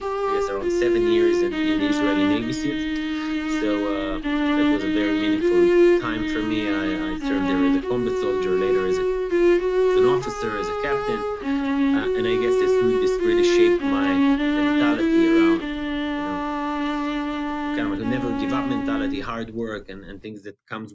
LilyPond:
\new Staff \with { instrumentName = "viola" } { \time 4/4 \tempo 4 = 100 g'4 f'4. dis'8 d'4 | dis'2. d'4 | dis'4 f'4 dis'2 | cis'4 fis'2~ fis'8 f'8 |
fis'4 gis'2 cis'4 | fis'2 f'4 cis'4 | d'4 e'4 d'2~ | d'2 cis'2 | }